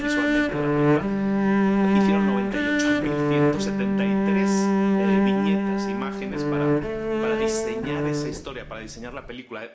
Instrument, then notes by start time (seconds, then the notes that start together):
cello
0.00 D4
0.52 D3
1.00 G3
2.52 D4
3.05 D3
3.55 G3
6.33 D3
6.82 A3
7.82 D3